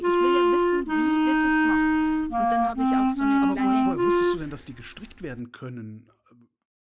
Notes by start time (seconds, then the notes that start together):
0.00 F4
0.86 D#4
2.29 A#3
2.75 C4
3.14 C#4
3.54 C4
3.94 F4